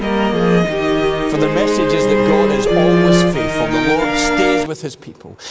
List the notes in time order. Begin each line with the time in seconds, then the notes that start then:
0.00 G3 A#3 A#4 D#5
0.32 F3 G#4
0.64 D#3 D#4
0.70 G4
1.31 G#3 G#4 C5
2.01 G3
2.66 F3 F4 D5
3.32 D#3 D#4 A#4 D#5
3.70 G5
3.98 A#3 D4 F5